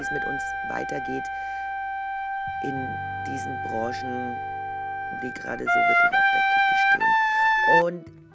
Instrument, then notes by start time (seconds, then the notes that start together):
trumpet
0.00 G5
5.66 F5
6.11 G5
6.99 A5